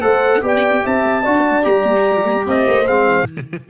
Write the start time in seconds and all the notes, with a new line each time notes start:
0.00 A3 A4 C5 F#5
0.41 B3 G4 D5 G5
0.84 C4 E5 A5
1.22 D4 F#4 D5
1.63 G3 G4 A#5
2.46 C4 C5 D#5
2.67 A#3
2.86 G#3 C4 F5